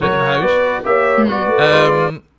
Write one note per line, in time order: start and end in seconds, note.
0.00 0.40 F#3
0.00 0.84 F#4
0.00 0.41 A#4
0.00 0.40 C#5
0.40 0.83 B3
0.40 0.86 B4
0.40 0.82 D5
0.84 1.27 A#3
0.84 1.26 G4
0.84 1.28 C#5
0.84 1.27 E5
1.27 1.48 B3
1.27 1.71 F#4
1.27 2.10 B4
1.27 2.10 D5
1.48 1.69 A3
1.69 2.10 G#3
1.69 2.10 F4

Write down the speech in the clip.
in huis. Hmm. Ehm,